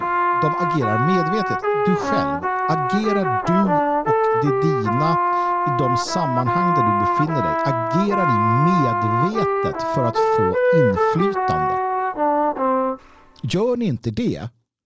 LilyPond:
\new Staff \with { instrumentName = "trombone" } { \time 4/4 \tempo 4 = 148 f'2 fis'2 | gis'4 cis'4 fis'4. g'8 | fis'8 e'8 d'4 a'4 g'4 | f'2. e'4 |
f'2 e'2 | f'2. g'4 | e'4 a'4 b'4 a'8 g'8 | fis'2 d'4 c'4 | }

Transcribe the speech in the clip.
de agerar medvetet. Du själv, agerar du och det dina i de sammanhang där du befinner dig, agerar ni medvetet för att få inflytande? Gör ni inte det,